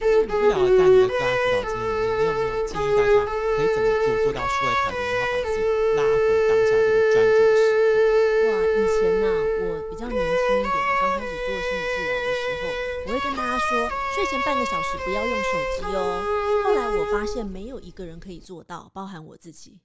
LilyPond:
\new Staff \with { instrumentName = "viola" } { \time 4/4 \tempo 4 = 110 a'8 gis'8 fis'4 b'4 a'4~ | a'4 gis'4 a'2 | cis''4 b'4 a'2~ | a'1~ |
a'2~ a'8 b'4 cis''8~ | cis''8 b'2.~ b'8 | cis''8 dis''4 cis''2 c''8~ | c''4 gis'2. | }